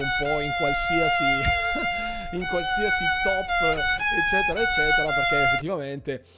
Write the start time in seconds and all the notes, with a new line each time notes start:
0.00 F#5
0.25 F5
2.41 F#5
3.48 F5
3.76 F#5
3.99 G#5
4.56 F#5
5.07 F5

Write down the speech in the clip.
un po' in qualsiasi, in qualsiasi top, eccetera, eccetera, perché effettivamente